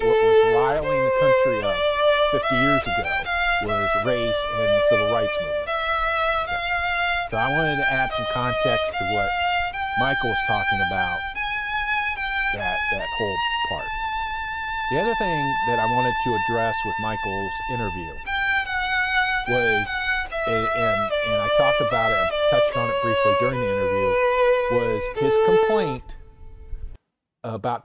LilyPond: \new Staff \with { instrumentName = "violin" } { \time 4/4 \tempo 4 = 74 a'4 c''4 d''4 e''8 f''16 g''16 | f''8 e''8 d''2 e''4 | f''4 g''4 dis''4 f''4 | g''2 gis''4 g''8 gis''8 |
ais''4 a''2.~ | a''2~ a''8 g''8 fis''4 | g''8 fis''8 e''4 d''4 e''8 d''8 | cis''4 b'2 a'4 | }